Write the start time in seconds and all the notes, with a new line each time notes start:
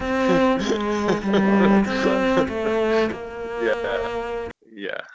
0.00 C4
0.60 G#3
1.22 G3
1.85 C4
2.48 A3
3.11 A#3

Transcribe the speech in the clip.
Oh, that's fun. yeah yeah.